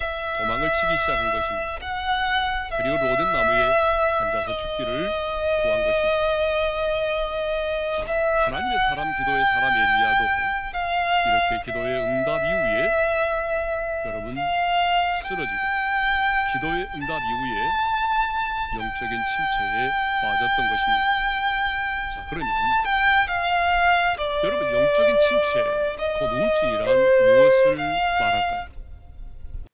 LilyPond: \new Staff \with { instrumentName = "violin" } { \time 4/4 \tempo 4 = 67 e''2 fis''4 e''4~ | e''4 dis''2.~ | dis''4 e''8 fis''8 g''2 | f''4 e''2. |
f''4 g''2 a''4~ | a''4 g''2.~ | g''4 a''8 g''8 f''4 d''4~ | d''4 dis''4 c''4 f''4 | }